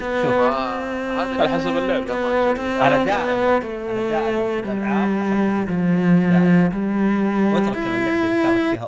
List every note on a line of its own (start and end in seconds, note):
0.00 0.52 B3
0.52 2.07 C4
2.08 2.56 B3
2.56 3.08 C4
3.10 3.62 B3
3.62 4.63 A3
4.63 5.67 G3
5.67 6.71 F3
6.71 7.74 G3
7.74 8.76 E4